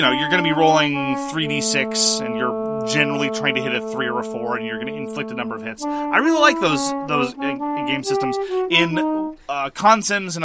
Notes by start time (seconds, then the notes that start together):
0.00 D4
0.89 C#4
1.34 A3
5.77 D4
6.21 E4
6.65 C#4
7.08 B3
7.35 C#4
7.56 D4
8.02 G4
8.46 F#4
8.68 E4
8.90 D#4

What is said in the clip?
know, you're going to be rolling 3d6 and you're generally trying to hit a 3 or a 4 and you're going to inflict a number of hits. I really like those those uh, game systems in uh consims and